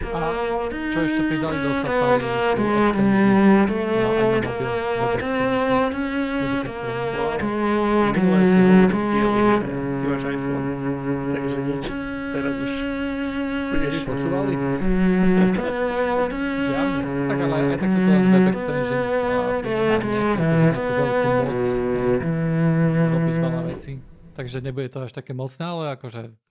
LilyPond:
\new Staff \with { instrumentName = "cello" } { \time 4/4 \tempo 4 = 81 ais4 dis'4 cis'8 b8 ais8 gis8 | g4 a4 ais4 c'4 | cis'4 ais4 gis4 fis4 | gis4 cis2. |
cis'2. cis4 | fis4 b4 cis'4 cis4 | fis4 b4. a8 gis8 e8 | b4 b,4 e2 | }